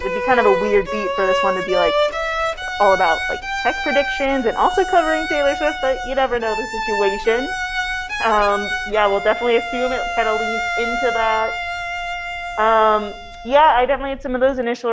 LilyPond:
\new Staff \with { instrumentName = "violin" } { \time 4/4 \tempo 4 = 141 b'2 cis''2 | d''4 e''4 fis''2 | g''2 fis''2~ | fis''2. a''4~ |
a''4 fis''2 gis''8 fis''16 gis''16 | fis''4 f''2.~ | f''1~ | f''1 | }